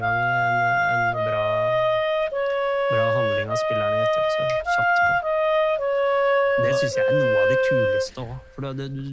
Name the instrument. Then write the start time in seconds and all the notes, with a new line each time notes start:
clarinet
0.00 F5
1.13 D#5
2.31 C#5
3.47 D#5
4.65 F5
5.21 D#5
5.78 C#5
6.91 C5